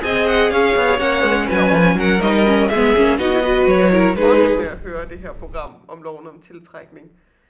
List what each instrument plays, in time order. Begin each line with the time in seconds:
0.00 cello C4, viola G#4, violin D#5 G#5
0.27 violin F#5
0.50 cello C#4, violin C#5 F5
0.76 cello B3
0.98 cello A#3, viola C#4, violin F#5
1.23 cello G#3
1.47 cello F#3, violin B4 G#5
1.72 cello F3
1.95 cello F#3, violin A#4 F#5
2.20 cello G3, viola D#4, violin D#5
2.45 viola C#4
2.68 cello G#3, violin G#4 E5
2.74 viola B3
2.96 cello A#3, viola C#4
3.18 cello B3, viola D#4, violin F#4 D#5
3.33 viola E4
3.42 viola F#4, violin B4
3.66 cello F#3, violin C#5
3.91 viola E4, violin A#4
4.15 cello G#3, viola D#4, violin G#4 B4